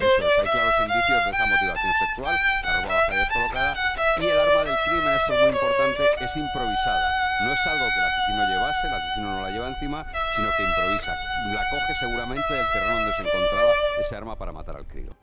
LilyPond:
\new Staff \with { instrumentName = "violin" } { \time 4/4 \tempo 4 = 136 c''8 d''8 e''4 f''4 g''4 | a''4 g''4 fis''8 e''8 g''8 a''8 | g''8 fis''8 e''8 d''4 e''4. | d''8 cis''4 d''8 fis''2~ |
fis''1~ | fis''2. e''4~ | e''4 fis''2. | e''2 d''2 | }